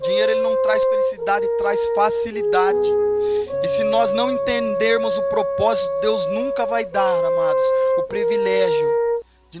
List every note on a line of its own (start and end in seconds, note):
0.00 1.15 C5
1.17 2.31 A#4
2.31 3.47 G#4
3.47 6.92 C#5
6.92 8.07 C5
8.09 9.22 A#4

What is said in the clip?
dinheiro ele não traz felicidade, traz facilidade. E se nós não entendermos o propósito, Deus nunca vai dar, amados, o privilégio de